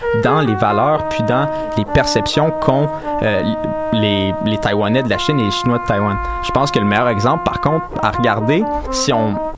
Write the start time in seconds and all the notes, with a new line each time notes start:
0.01 A#4
0.24 G#4
0.46 F#4
0.69 F4
0.96 D#4
1.86 D4
2.32 D#4
3.02 D4
3.24 D#4
5.10 F4
7.93 D#4
8.13 F4
8.39 D#4
8.59 D4
8.85 C4
9.09 D4
9.30 D#4